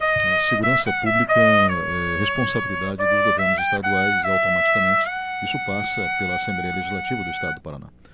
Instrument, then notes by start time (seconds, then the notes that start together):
trumpet
0.00 D#5
0.62 E5
0.86 F#5
1.05 E5
1.28 D#5
1.68 C#5
2.98 D5
3.38 E5
3.57 G5
3.82 F#5
4.23 E5
5.05 F#5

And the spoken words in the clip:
É, segurança pública é responsabilidade dos governos estaduais e automaticamente isso passa pela Assembleia Legislativa do Estado do Paraná.